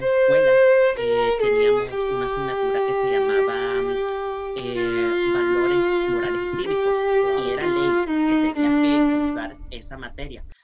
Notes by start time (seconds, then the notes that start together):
0.00 C5
0.97 A#4
1.39 G#4
1.90 G4
4.74 F4
6.65 G4
7.61 F4
8.07 D#4
8.55 D4